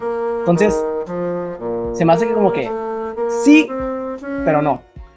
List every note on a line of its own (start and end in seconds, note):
0.00 0.51 A#3
0.53 1.06 D#3
1.06 1.58 F3
1.58 2.10 A#2
2.10 2.63 A#3
2.63 3.15 A3
3.15 3.66 A#3
3.66 4.19 C4
4.21 4.73 C#4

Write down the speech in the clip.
Entonces, se me hace que como que sí, pero no.